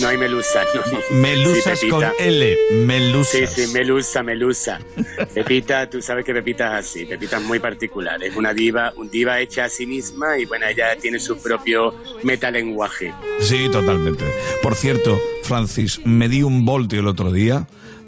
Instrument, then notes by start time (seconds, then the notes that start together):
violin
0.00 D5
0.94 C5
1.93 A#4
2.23 A4
2.89 C5
3.54 A#4
13.21 G#4
13.50 G4
14.18 C5
14.82 A#4